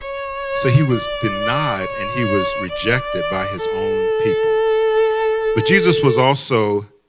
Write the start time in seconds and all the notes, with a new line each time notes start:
0.01 C#5
0.90 D5
1.78 C#5
2.68 D5
3.57 A4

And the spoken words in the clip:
So he was denied and he was rejected by his own people. But Jesus was also